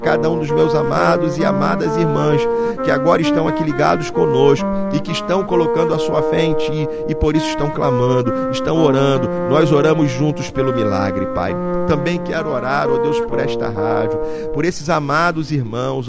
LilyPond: \new Staff \with { instrumentName = "bassoon" } { \time 4/4 \tempo 4 = 131 ais,4 ais4 f4 g4 | a4 ais4 c'4 d'8 dis'8 | f'4 ais4 g4 gis4 | ais4 dis2. |
dis'4 b4 c'4 c4 | f2. c'4~ | c'4 f2 gis4 | ais4 ais,4 dis2 | }